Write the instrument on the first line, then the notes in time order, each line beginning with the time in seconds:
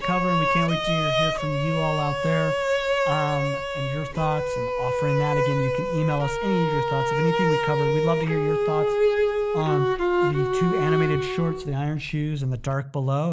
violin
0.00 C#5
0.68 D#5
1.37 C#5
4.15 B4
6.19 A#4
8.28 G#4
9.66 F#4
9.99 F4
10.33 F#4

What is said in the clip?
cover, and we can't wait to hear, hear from you all out there, um, and your thoughts and offering that again. You can email us any of your thoughts of anything we covered. We'd love to hear your thoughts on the two animated shorts, The Iron Shoes and The Dark Below.